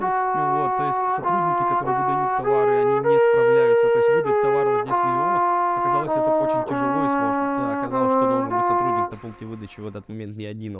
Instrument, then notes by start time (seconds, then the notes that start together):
trombone
0.00 F#4
1.23 F4
1.86 F#4
2.44 G#4
3.03 A#4
4.24 G#4
4.89 F4
6.06 D#4
6.69 C#4
7.90 C4
8.50 F4